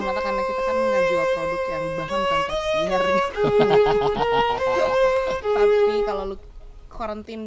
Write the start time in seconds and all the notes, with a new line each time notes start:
0.00 C5
2.08 C#5
2.49 D#5
2.89 C#5
3.34 G#4
4.17 A#4
4.58 C5
5.41 G#4